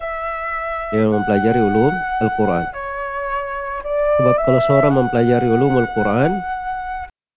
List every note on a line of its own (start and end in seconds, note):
0.00 1.06 E5
1.10 2.73 F#5
2.73 3.82 C#5
3.83 4.37 D5
4.37 4.90 E5
4.90 7.08 F#5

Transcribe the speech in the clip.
Dengan mempelajari ulum Al-Quran. Sebab kalau seorang mempelajari ulum Al-Quran,